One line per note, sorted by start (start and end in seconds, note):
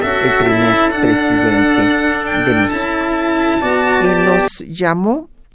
0.00 0.93 C#4
0.00 0.47 F#4
0.00 3.58 A4
0.00 0.90 E5
0.49 0.91 E4
0.90 2.70 D4
0.90 2.71 D4
0.90 2.25 F#5
2.25 2.69 G5
2.69 3.61 C#4
2.69 3.61 E4
2.69 4.48 A5
3.61 4.48 B3
3.61 4.04 F#4
3.61 4.48 D5
4.04 4.48 G4